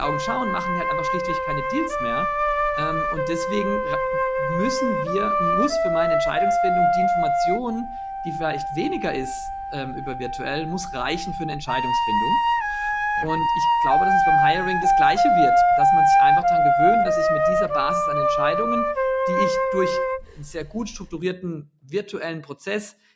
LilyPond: \new Staff \with { instrumentName = "flute" } { \time 4/4 \tempo 4 = 95 c''2. d''4~ | d''4 c''2. | d''4 e''4 f''2 | g''1~ |
g''2~ g''8 ais''4. | gis''4 ais''4 g''4 gis''8 g''8 | f''4 g''4 f''4 dis''4 | d''2 c''2 | }